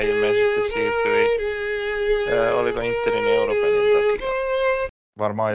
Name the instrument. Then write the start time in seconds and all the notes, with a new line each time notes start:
violin
0.01 G#4
0.70 A#4
1.38 G#4
2.80 A#4
3.49 G#4
4.19 C5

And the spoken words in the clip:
ilmeisesti siirtyi, äh, oliko Interin Europelin takia? Varmaan